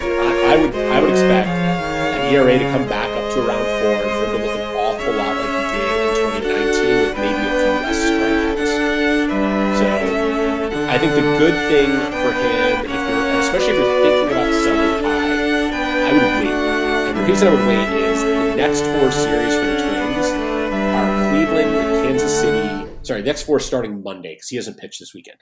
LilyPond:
<<
  \new Staff \with { instrumentName = "violin" } { \time 4/4 \tempo 4 = 84 cis''4 dis''4 f''2 | dis''2. e''4~ | e''4 fis''4 g''2 | fis''4 e''2 fis''4~ |
fis''4 g''4 fis''4 d''4 | e''4 fis''4 g''4 fis''4 | e''2 fis''2~ | fis''4 e''2 fis''4 | }
  \new Staff \with { instrumentName = "violin" } { \time 4/4 ais'4 c''4 cis''2 | c''2. cis''4~ | cis''4 a'4 b'4 a'4~ | a'4 b'4 a'2~ |
a'4 b'4 cis''4 b'4 | a'2 b'4 fis'4 | b'4 a'2. | b'2 a'2 | }
  \new Staff \with { instrumentName = "viola" } { \time 4/4 f'4 fis'4 gis'2~ | gis'1 | a'4 fis'4 d'4 e'4 | d'2 cis'4 d'4~ |
d'2 cis'4 fis'4 | e'4 d'2.~ | d'4 cis'4 d'2~ | d'2 cis'4 a4 | }
  \new Staff \with { instrumentName = "cello" } { \time 4/4 ais4 gis8 fis8 f8 dis8 cis4 | gis2. cis'4 | a4 d'4 b4 cis'4 | d'4 g4 a4 d4 |
d'8 cis'8 b4 ais4 b4 | cis'4 d'4 b4 a4 | g4 a4 d4 d'8 cis'8 | b8 a8 g4 a4 d4 | }
>>